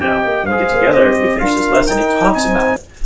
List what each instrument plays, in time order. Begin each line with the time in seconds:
0.00 tuba C4, trombone G4, horn D#5, trumpet G5
0.24 tuba A#3
0.46 tuba G#3, trombone G#4, horn C5, trumpet F5
0.72 tuba A#3
0.92 tuba C4, trombone G4, trumpet D#5
1.39 tuba D4, trombone F4, horn A#4, trumpet F5
1.86 tuba D#4, trombone D#4, trumpet G5
2.33 tuba C4, horn C5, trumpet G#5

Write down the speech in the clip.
now, when we get together, we finish this lesson. It talks about it.